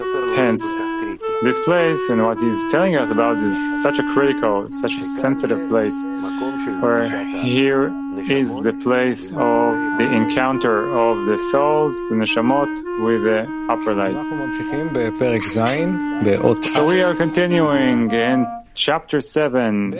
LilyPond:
\new Staff \with { instrumentName = "clarinet" } { \time 4/4 \tempo 4 = 103 fis'4 e'4 a'4 fis'4 | e'4 d'2. | cis'1~ | cis'1 |
d'2 f'2~ | f'4 dis'4 f'4 dis'4~ | dis'2. d'4 | dis'2 d'4 ais4 | }